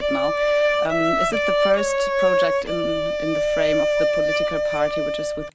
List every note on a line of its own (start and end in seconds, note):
0.00 0.88 D5
0.89 1.32 E5
1.32 1.76 D5
1.76 2.64 C#5
2.66 5.49 D5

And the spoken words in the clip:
it now. Um, is it the first project in in the frame of the political party? which is with